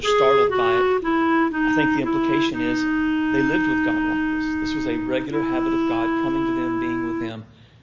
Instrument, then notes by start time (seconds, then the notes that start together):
clarinet
0.03 G#4
0.49 F#4
1.02 E4
1.51 D#4
2.02 E4
2.51 D#4
5.30 E4